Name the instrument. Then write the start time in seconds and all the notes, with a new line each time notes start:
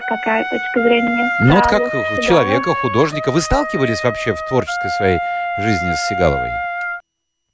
trumpet
0.00 F#5
0.75 F5
1.54 D#5
2.30 C#5
3.10 D#5
4.66 F5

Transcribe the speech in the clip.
какая точка зрения? Ну, вот как Сигалова? человека, художника. Вы сталкивались вообще в творческой своей жизни с Сигаловой?